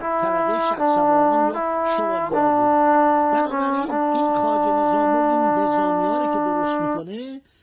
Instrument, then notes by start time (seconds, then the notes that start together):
trombone
0.00 E4
0.78 D4
1.53 E4
2.33 D4
3.49 C#4
3.89 D4